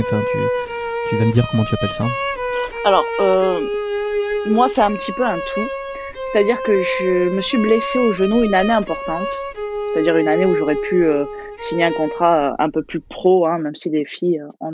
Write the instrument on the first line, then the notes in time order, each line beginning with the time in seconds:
violin
0.00 B4
0.66 A#4
1.36 D#5
2.02 C#5
2.36 B4
2.71 A#4
3.40 G#4
4.76 C#5
6.14 C5
7.49 C#5
8.17 D#5
8.86 C#5
9.54 G#4
11.56 A#4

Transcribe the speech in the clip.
Enfin, tu, tu vas me dire comment tu appelles ça? Alors, moi, c'est un petit peu un tout. C'est-à-dire que je me suis blessée au genou une année importante. C'est-à-dire une année où j'aurais pu signer un contrat un peu plus pro, hein, même si les filles,